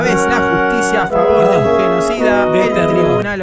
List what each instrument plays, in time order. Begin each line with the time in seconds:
0.00 tuba F#3, trombone C#4, clarinet A#4 F#5
1.08 tuba G#3, trombone B3, clarinet G#4 E5
1.63 tuba A#3, trombone C#4
2.17 tuba B3, trombone D#4, clarinet F#4 D#5
2.70 trombone E4, clarinet G#4